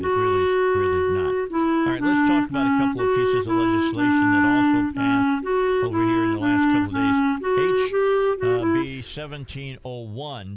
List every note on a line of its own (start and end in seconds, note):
0.00 1.48 F#4
1.50 1.97 E4
1.97 2.46 D4
2.49 2.95 C#4
2.95 3.44 F#4
3.45 3.94 E4
3.94 4.92 D4
4.92 5.41 C#4
5.42 5.89 F#4
5.89 6.38 E4
6.38 6.87 D4
6.90 7.39 C#4
7.40 7.89 F#4
7.90 8.37 G4
8.37 8.59 F#4
8.59 8.83 E4